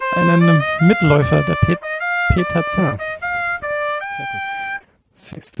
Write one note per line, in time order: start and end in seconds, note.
0.00 0.40 C5
0.40 0.59 D5
0.59 0.79 D#5
0.79 1.19 F5
1.20 1.80 D5
1.82 2.00 D#5
2.00 2.37 F5
2.37 2.97 D5
2.98 3.18 D#5
3.21 3.61 F5
3.61 4.00 D5
4.00 4.80 G5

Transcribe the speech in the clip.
einen Mitläufer, der Pet, Peter Z. Ja, Sehr gut. siehst